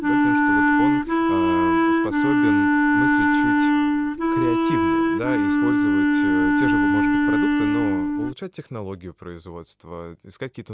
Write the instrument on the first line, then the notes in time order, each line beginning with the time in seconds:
clarinet
0.00 D4
1.06 E4
2.09 D4
4.17 E4
5.21 D4